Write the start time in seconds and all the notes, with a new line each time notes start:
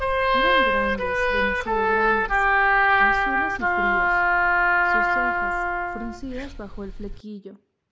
0.00 C5
0.98 B4
1.65 A4
2.29 G4
3.60 F4